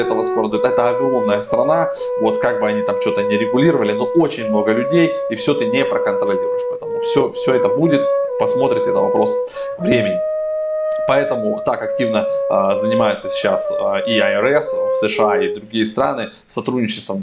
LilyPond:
\new Staff \with { instrumentName = "horn" } { \time 4/4 \tempo 4 = 123 fis'4 b'2 cis''4 | b'1~ | b'4 cis''2 b'4~ | b'2 ais'4 b'4 |
cis''4 b'2~ b'8 cis''8 | dis''1 | cis''2 c''4 cis''8 dis''8 | d''8 cis''4 c''16 ais'16 c''4 gis'4 | }